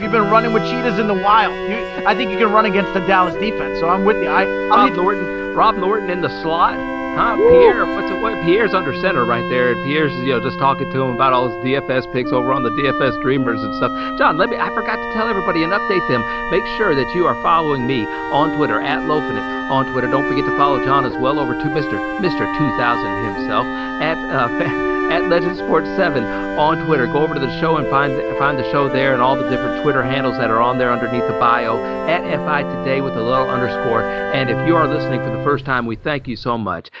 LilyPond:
<<
  \new Staff \with { instrumentName = "clarinet" } { \time 4/4 \tempo 4 = 54 e''4 cis''2 b'4~ | b'4 g''2. | a''1~ | a''4 ais''2.~ |
ais''4 a''2 g''4 | ais''4 a''2 g''4~ | g''4 c''4 d''4 e''4~ | e''4 d''2 c''4 | }
  \new Staff \with { instrumentName = "oboe" } { \time 4/4 b'2 ais'4 b'4~ | b'2 c''2~ | c''2. d''4 | dis''4 d''2. |
ais'4 dis''4 d''4 ais'8 c''8 | d''4 dis''4 d''4 b'4~ | b'4. a'4 g'4. | a'2 g'2 | }
  \new Staff \with { instrumentName = "cello" } { \time 4/4 g'4 fis'4. e'8 d'4~ | d'2 e'2 | f'1~ | f'1 |
g'2 fis'4 g'4~ | g'2 fis'4 d'4 | e'2 d'4 c'4~ | c'2 b4 e'4 | }
  \new Staff \with { instrumentName = "tuba" } { \time 4/4 e4 fis2 g4~ | g2 c'2 | f2 f'4 d'4 | c'4 ais2. |
dis'8 d'8 c'4 d'4 dis'4 | d'4 c'4 d'4 g4 | e4 a4 b4 c'8 b8 | a8 g8 f4 g4 c4 | }
>>